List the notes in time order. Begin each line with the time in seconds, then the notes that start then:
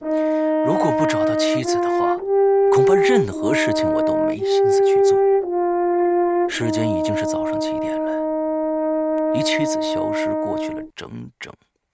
0.01 D#4
1.63 F4
2.18 G4
3.30 D#4
4.37 G4
5.42 F4
6.52 D#4